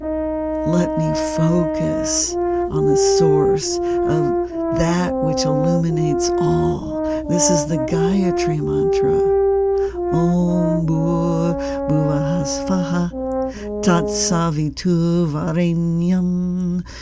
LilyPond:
\new Staff \with { instrumentName = "horn" } { \time 4/4 \tempo 4 = 133 dis'1~ | dis'4 f'4 g'2 | f'2 e'4 c'4~ | c'4 f'2 dis'4 |
d'4 dis'8 g'8 f'4 g'4~ | g'2 f'4 dis'4 | cis'1~ | cis'4 c'4 gis2 | }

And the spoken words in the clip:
Let me focus on the source of that which illuminates all. This is the Gayatri mantra. Om Bhur Bhuvahasvaha Tatsavitu Varenyam